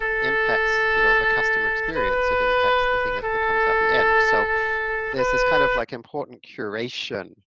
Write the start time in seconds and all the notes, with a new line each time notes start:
0.00 A4
1.94 B4
3.22 A4
5.17 B4